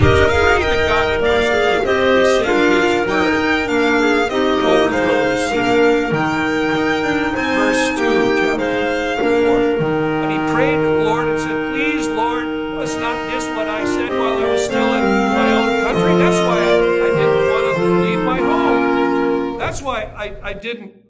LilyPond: <<
  \new Staff \with { instrumentName = "violin" } { \time 4/4 \tempo 4 = 98 dis''8 f''8 g''4 f''4 dis''4 | f''4 g''4 f''4 dis''4 | f''2 g''2 | gis''4 g''4 f''2 |
g''1~ | g''1 | f''2 dis''4 d''8 c''8~ | c''2 ais'2 | }
  \new Staff \with { instrumentName = "clarinet" } { \time 4/4 ais'4 dis''4 d''4 c''4 | ais'2~ ais'8 gis'8 g'4 | c''4 ais'2. | c''4 g'4 c''4 ais'4~ |
ais'1~ | ais'2. dis''8 d''8 | c''8 ais'8 c''8 ais'8 a'4 ais'4~ | ais'4 a'4 f'2 | }
  \new Staff \with { instrumentName = "clarinet" } { \time 4/4 g'8 gis'8 ais'4. gis'8 g'4 | f'4 dis'4 d'4 dis'4~ | dis'4 d'4 dis'2~ | dis'2. d'4 |
dis'1~ | dis'2~ dis'8 f'8 g'4 | c'2 f'2 | g'4 f'8 dis'8 cis'2 | }
  \new Staff \with { instrumentName = "double bass" } { \time 4/4 dis'2 ais4 c'4 | d'4 dis'4 ais4 c'8 ais8 | gis4 ais4 dis4 dis'8 d'8 | c'4 ais4 gis4 ais4 |
dis1~ | dis4 dis'4. d'8 c'8 ais8 | a8 g8 a4 f4 ais4 | dis4 f4 ais2 | }
>>